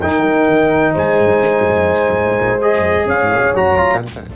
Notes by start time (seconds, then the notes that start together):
0.00 D#4 A#4 G5
0.46 D#3
0.93 G#3 C5 G#5
2.61 G#4 D#5
3.05 C#4 C#5 F5
3.54 F#3 F#4 A#5
3.77 F4